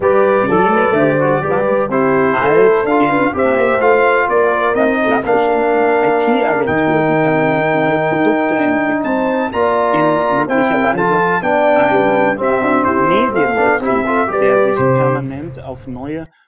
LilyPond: <<
  \new Staff \with { instrumentName = "trumpet" } { \time 4/4 \tempo 4 = 126 d''1 | c''2 f''4 e''4 | f''4 d''4 dis''4 f''4~ | f''2 g''2~ |
g''2. a''4 | ais''2 g''4 a''4 | g''2 e''4 c''4 | f''4 e''4 d''4 c''4 | }
  \new Staff \with { instrumentName = "horn" } { \time 4/4 b'4 a'8 b'8 c''4 b'4 | g'4 a'4. b'8 c''4~ | c''4 ais'4. a'8 ais'4~ | ais'1~ |
ais'2. c''4 | d''2 c''8 ais'8 a'4 | d''4 b'4 g'8 fis'8 g'8 e'8 | a'4 g'8 a'8 b'4 c''4 | }
  \new Staff \with { instrumentName = "trombone" } { \time 4/4 g'4 a'4 g'8 fis'8 g'4 | e'2 f'4 g'4 | f'2 dis'4 d'4~ | d'2 dis'2~ |
dis'1 | f'2 e'4 f'4 | d'2 c'2~ | c'8 d'8 e'8 f'8 g'2 | }
  \new Staff \with { instrumentName = "tuba" } { \time 4/4 g4 fis4 d4 g4 | c'4 a4 d'4 c'8 ais8 | a4 ais4 c'4 ais4~ | ais2 dis2~ |
dis4 dis'4 d'4 c'4 | ais2 c'4 f4 | b4 g4 c'8 d'8 e'8 c'8 | a8 b8 c'4 g4 c4 | }
>>